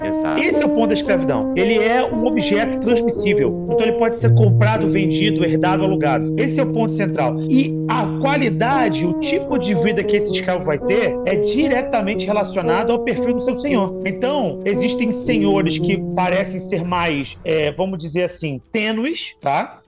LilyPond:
\new Staff \with { instrumentName = "tuba" } { \time 4/4 \tempo 4 = 114 dis'4 d'4 c'4 ais4 | dis'8 d'8 c'8 ais8 gis8 f8 ais4 | ais,4 dis2.~ | dis1~ |
dis8 dis'4 cis'8 b8 ais8 gis8 fis8~ | fis8 b4 gis8 cis'4 fis4 | ais4 b4 fis2 | b4 dis4 f4 fis4 | }